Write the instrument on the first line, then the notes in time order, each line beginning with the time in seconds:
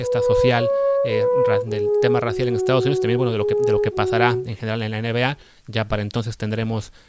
horn
0.00 B4
0.54 C#5
1.08 B4
1.66 G#4
2.24 F#4
3.35 G#4
3.91 F#4